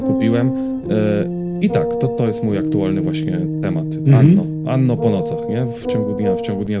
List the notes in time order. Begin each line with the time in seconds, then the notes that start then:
0.00 C4
0.84 F3
1.68 A#3
2.48 D#3
4.97 A#3
5.84 B3
6.22 A#3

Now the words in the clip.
kupiłem. E, I tak, to, to jest mój aktualny właśnie temat. Mhm. Anno. Anno po nocach, nie? W ciągu dnia, w ciągu dnia